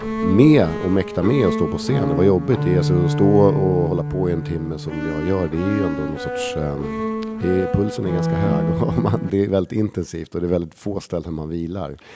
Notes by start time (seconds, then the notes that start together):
0.00 A3
0.61 G#3
1.27 A3
1.89 C#3
2.53 D3
4.89 D4
5.54 C#4
6.14 B3
6.82 A3
7.40 B3
8.04 E3